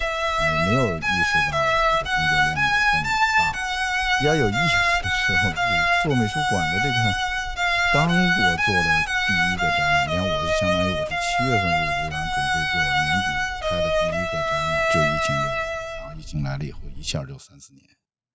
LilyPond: \new Staff \with { instrumentName = "violin" } { \time 4/4 \tempo 4 = 119 e''2 gis''4 e''4 | fis''4 gis''4 a''4 fis''4~ | fis''4 f''4 fis''4 f''4 | fis''2. f''4 |
fis''4 gis''4 fis''4 f''4 | dis''2 f''2 | fis''2. dis''4 | e''1 | }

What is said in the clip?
啊，也没有意识到我这个工作量有这么大。比较有意思的时候，就是做美术馆的这个，刚我做了第一个展览，你看我是相当于我是七月份入职，然后准备做年底开了第一个展览，就疫情就来了，然后疫情来了以后，一下就三四年。